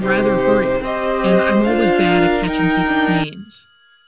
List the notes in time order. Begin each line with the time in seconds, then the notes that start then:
0.00 C3 D#4 G4 C5
0.80 C4 G4 C5 D#5
1.63 D4 F4 F5
2.07 A#4
2.42 D#4 G5
2.87 D4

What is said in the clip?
rather hurried, and I'm always bad at catching people's names.